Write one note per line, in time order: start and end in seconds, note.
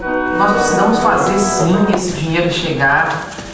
0.00 0.49 B2
0.00 0.48 D#4
0.00 1.20 F#4
0.00 0.97 B4
0.48 0.96 D#3
0.48 1.93 B3
0.96 1.45 E3
0.96 1.46 G#4
1.20 1.68 E4
1.46 1.94 B2
1.46 1.98 F#4
1.71 1.95 D#4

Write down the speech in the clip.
Nós precisamos fazer sim esse dinheiro chegar